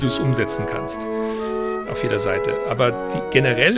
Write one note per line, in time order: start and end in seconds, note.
0.00 0.46 C#4
0.00 1.40 E4
0.00 0.92 G#4
0.00 1.38 C#5
0.47 0.92 B3
0.92 1.84 A3
0.92 1.84 A4
1.38 1.83 F#4
1.38 1.84 D#5
1.83 2.75 G#3
1.83 2.76 G#4
1.83 2.77 B4
1.83 2.76 E5
2.75 3.67 F#3
2.75 3.23 C#4
2.75 3.67 A#4
2.75 3.67 F#5
3.24 3.67 D#4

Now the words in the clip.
du es umsetzen kannst. Auf jeder Seite. Aber die, generell